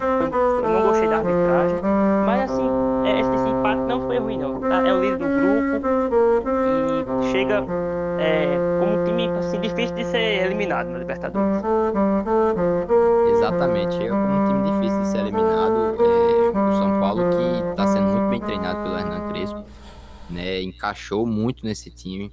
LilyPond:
\new Staff \with { instrumentName = "bassoon" } { \time 4/4 \tempo 4 = 98 c'8 b8 a4 f4 g4 | c2.~ c8 c'8~ | c'8 cis'4 c'8 ais8 c'4 c8~ | c8 f2.~ f8~ |
f2~ f8 g8 a8 g8 | a8 f8 ais4 f4 g4~ | g4 a4 ais4 g4 | f4 g4 gis2 | }